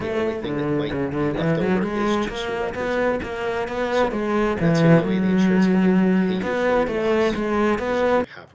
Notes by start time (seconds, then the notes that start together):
0.00 A3
0.44 D3
0.92 C#3
1.12 D3
1.39 E3
1.60 F#3
1.82 G#3
2.28 A#3
2.74 B3
3.22 A#3
3.67 B3
4.11 G#3
4.60 E3
5.03 F#3
6.42 B3
6.87 A3
7.34 G#3
7.78 B3